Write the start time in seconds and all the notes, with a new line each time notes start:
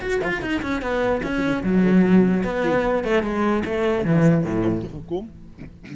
0.00 F#4
0.23 F4
0.41 D#4
0.62 C#4
0.81 B3
1.22 C#4
1.63 F#3
2.43 B3
3.04 A3
3.23 G#3
3.64 A3
4.05 E3
4.44 A2